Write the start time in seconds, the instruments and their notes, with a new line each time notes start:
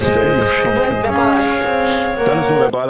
0.00 double bass G#3, horn G#4, clarinet C5, flute D#5
1.07 double bass C#4, clarinet C#5, flute F5
1.64 double bass C4
2.16 double bass A#3, horn A#4, flute F#5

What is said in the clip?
stellt, und wenn verbal. dann ist nur verbal,